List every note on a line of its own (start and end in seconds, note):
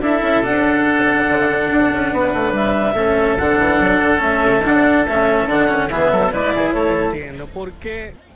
0.00 0.21 D4
0.00 0.42 E4
0.00 2.11 A4
0.00 0.44 E5
0.22 0.43 C#4
0.42 2.94 D4
0.42 1.27 D4
0.42 2.54 F#5
1.27 1.69 D3
1.71 1.92 D4
1.93 2.12 C#4
2.12 2.33 B3
2.12 2.94 B4
2.34 2.51 A3
2.51 2.93 G3
2.51 3.37 E5
2.94 3.36 A3
2.94 3.38 C#4
2.94 5.88 A4
3.37 3.58 D3
3.37 4.18 D4
3.37 4.21 F#5
3.58 3.79 E3
3.80 4.01 F#3
4.02 4.21 D3
4.18 4.62 A3
4.18 4.60 C#4
4.18 4.63 E5
4.64 5.06 D4
4.64 5.07 D4
4.64 5.06 F#5
5.06 5.45 A3
5.06 5.49 C#4
5.06 5.48 E5
5.45 5.87 D3
5.45 5.68 D4
5.45 5.89 F#5
5.68 5.89 C#4
5.89 6.11 E3
5.89 6.31 B3
5.89 6.11 G#4
5.89 6.31 E5
6.11 6.33 F#3
6.11 6.32 A4
6.31 6.54 G#3
6.31 7.15 E4
6.31 6.53 B4
6.31 6.71 D5
6.55 6.74 E3
6.55 6.74 G#4
6.71 7.16 A3
6.71 7.16 A4
6.71 7.13 C#5